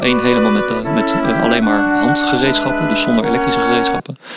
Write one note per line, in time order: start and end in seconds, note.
0.00 0.82 B3
0.00 0.81 F#4
0.00 0.83 B4
0.00 0.80 D5
0.81 1.62 C#4
0.81 1.61 E4
0.81 1.22 A4
0.81 1.62 E5
1.22 1.60 G4
1.60 3.21 D4
1.60 2.42 D4
1.60 2.40 F#4
1.60 2.43 F#5
2.42 3.19 G#3
2.42 3.23 B4
2.42 3.22 E5
3.19 3.99 A#3
3.19 4.00 C#4
3.19 4.00 C#5
3.19 4.00 F#5